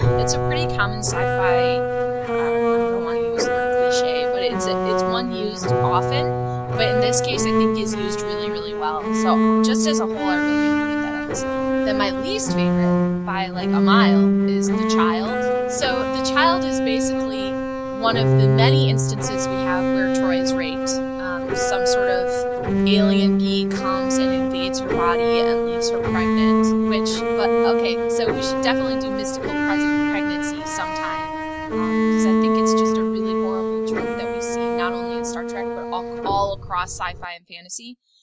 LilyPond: \new Staff \with { instrumentName = "double bass" } { \time 4/4 \tempo 4 = 53 b,4 b4 ais4 b4 | fis4 b,4 b8 a8 gis4 | a4 d'4 c'4 f4 | g4 a8 b8 c'2 |
c4 c'2 b4 | g4 c'4 ais4 a4 | ais4 c'4 d'4 dis'4 | a2 ais2 | }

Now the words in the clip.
It's a pretty common sci-fi. I, I don't want to use the word cliche, but it's it's one used often. But in this case, I think is used really, really well. So just as a whole, I really enjoyed that episode. Then my least favorite by like a mile is the child. So the child is basically one of the many instances we have where Troi is raped. Um, some sort of alien being comes and invades her body and leaves her pregnant. Which, but okay, so we should definitely do mystical pre- pregnancy sometime. Um, because I think it's just a really horrible trope that we see not only in Star Trek but all, all across sci-fi and fantasy.